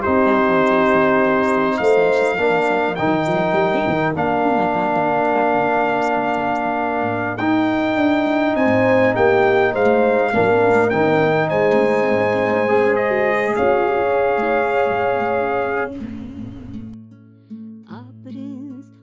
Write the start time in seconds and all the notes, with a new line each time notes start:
0.00 D#4 G4 C5
0.06 C4
1.77 A3 C5 F5
2.36 A#3 D4 A#4
2.95 D#3 D#4 G5
3.26 F3
3.53 G3
3.87 D#3
4.14 A#3 D4 F5
7.37 D#4 G5
7.95 D4
8.55 C4 C5 G#5
9.14 A#3 G4 G5
9.72 G#3 C5 F5
10.33 A#3 D4 A#4
10.89 D#3 D#4 G5
11.48 G#3 C5 G#5
12.68 G#4
12.95 D#5
13.56 C#4 C#5 F5